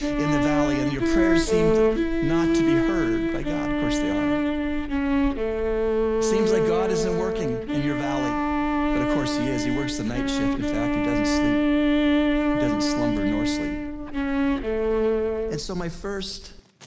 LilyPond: \new Staff \with { instrumentName = "viola" } { \time 4/4 \tempo 4 = 123 d'2 e'4 a4 | e'2. d'4~ | d'2 cis'4 a4~ | a2.~ a8. d'16~ |
d'1~ | d'8. cis'4 d'2~ d'16~ | d'1~ | d'4 cis'4 a2 | }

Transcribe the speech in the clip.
in the valley, and your prayers seem not to be heard by God. Of course, they are. It seems like God isn't working in your valley. But of course, he is. He works the night shift. In fact, he doesn't sleep, he doesn't slumber nor sleep. And so, my first